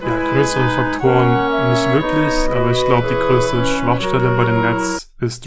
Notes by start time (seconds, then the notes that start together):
0.00 G#3 E4 B4 G#5
0.51 D#4
0.98 A#3 C#4 C#5 F#5
1.50 E5
1.98 B3 D#4 D#5
2.49 F#4 B4
2.98 E3 G#4 C#5
3.50 C#4
3.99 F#3 F#4 A#4
4.52 E4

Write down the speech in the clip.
Ja, größere Faktoren nicht wirklich, aber ich glaube, die größte Schwachstelle bei den Nets ist